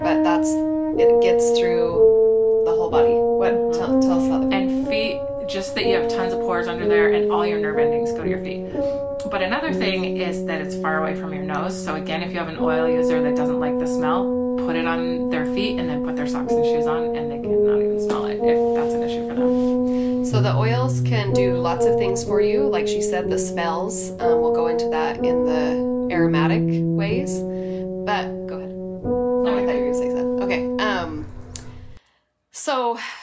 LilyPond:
\new Staff \with { instrumentName = "tuba" } { \time 4/4 \tempo 4 = 62 dis'4 ais4 a4 ais4 | c'4 cis'4 ais4 gis4 | ais8 fis8 cis'4 fis2~ | fis4 b2.~ |
b4 ais4 gis4 ais4 | b4 b,4 b8 ais8 gis4 | fis4 ais4 b4 e4 | fis2 b2 | }